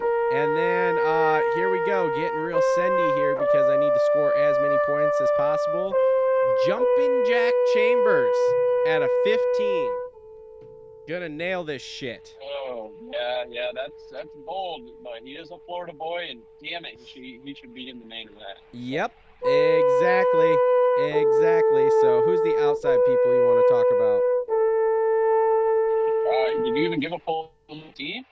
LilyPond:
\new Staff \with { instrumentName = "horn" } { \time 4/4 \tempo 4 = 71 ais'2. c''4 | d''2. c''4 | b'1 | a'1~ |
a'1~ | a'2. b'4~ | b'4 a'2 b'4~ | b'4 a'2. | }